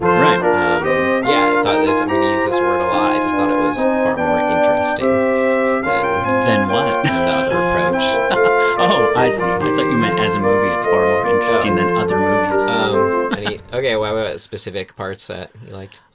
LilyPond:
<<
  \new Staff \with { instrumentName = "trumpet" } { \time 4/4 \tempo 4 = 144 c''4 ais'4 dis''4 f''4 | g''8 gis''8 ais''4 gis''2~ | gis''2 g''2 | e''2 f''8 g''8 gis''4 |
g''2 gis''4 g''4 | f''4 d''4 dis''8 d''8 c''4~ | c''4 d''4 dis''4 d''4 | c''4 d''4 ais'4 c''4 | }
  \new Staff \with { instrumentName = "horn" } { \time 4/4 a'4 f'4 c''4 ais'4~ | ais'4 c''2. | b'4 c''4 d''2 | c''2 ais'4 c''4 |
cis''4 c''2.~ | c''4 ais'2. | a'4 ais'4 c''4 ais'4 | a'2 g'4. f'8 | }
  \new Staff \with { instrumentName = "trombone" } { \time 4/4 f'4 d'4 g'4 f'4 | dis'8 f'8 g'4 f'2~ | f'4 dis'4 d'2 | g'2 f'2~ |
f'4 e'4 f'4 e'4 | f'2 dis'8 f'8 g'4 | f'1~ | f'4 d'2 c'4 | }
  \new Staff \with { instrumentName = "tuba" } { \time 4/4 f4 ais4 c'4 d'4 | dis'4 e'4 f'4 dis'4 | d'4 c'4 b2 | c'2 cis'4 c'4 |
ais4 c'4 f4 c'8 ais8 | a4 ais8 a8 g8 f8 dis4 | f4 ais4 a4 ais4 | f4 fis4 g4 a4 | }
>>